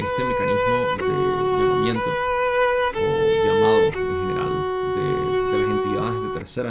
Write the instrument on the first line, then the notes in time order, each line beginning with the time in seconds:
violin
0.00 B4
1.00 F#4
1.94 B4
2.93 A4
3.94 F#4